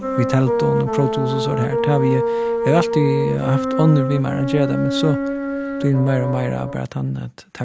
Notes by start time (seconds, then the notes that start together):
0.00 C4
0.45 A#3
0.85 A3
1.69 A#3
3.38 C4
4.23 C#4
5.91 C#3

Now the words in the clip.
vi telton og Pro Tools og så här. har vi jag har alltid haft ånder vi mer att göra men så blir mer og mer bare at han att